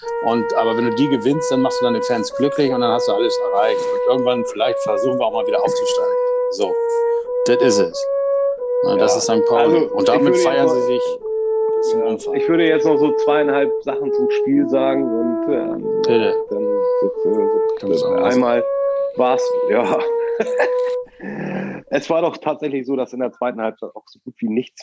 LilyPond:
\new Staff \with { instrumentName = "horn" } { \time 4/4 \tempo 4 = 91 ais'2 b'4. cis''8 | b'2. cis''4 | b'2 ais'4 b'4 | cis''4 b'4 ais'4 b'4~ |
b'4 a'4. gis'8 a'4~ | a'4 gis'4 e'2 | a'4 b'4 a'4 b'4 | cis''4 b'4 ais'4 b'4 | }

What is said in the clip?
Und, aber wenn du die gewinnst, dann machst du dann den Fans glücklich und dann hast du alles erreicht. Und irgendwann vielleicht versuchen wir auch mal wieder aufzusteigen. So, das ist es. Das ja. ist St. Pauli. Also, und damit feiern sie sich bis ja, Umfang. Ich würde jetzt noch so zweieinhalb Sachen zum Spiel sagen und ähm, Bitte. dann äh, so, einmal war es, ja. es war doch tatsächlich so, dass in der zweiten Halbzeit auch so gut wie nichts